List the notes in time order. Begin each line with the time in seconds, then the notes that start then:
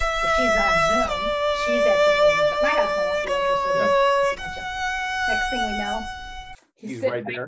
0.00 E5
1.08 D5
3.27 C#5
4.37 F#5